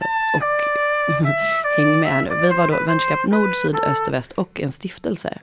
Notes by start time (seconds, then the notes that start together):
0.00 A5
0.40 D5
1.24 E5
1.63 D5
2.04 E5
2.29 D5
2.50 C5
2.71 B4
2.87 C5
3.31 B4
3.73 A4